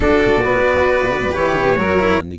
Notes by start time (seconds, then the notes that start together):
0.00 D4 F#4 A4 D5
0.43 B3 B4
1.32 E3 G4 C#5
1.77 F#3 F#4 A#4
1.99 E4